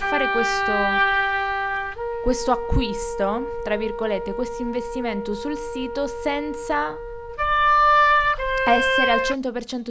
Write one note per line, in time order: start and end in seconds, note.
0.00 1.95 G4
1.95 7.36 A#4
7.37 8.36 D5
8.38 9.34 C5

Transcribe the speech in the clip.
fare questo, questo acquisto, tra virgolette, questo investimento sul sito senza essere al 100%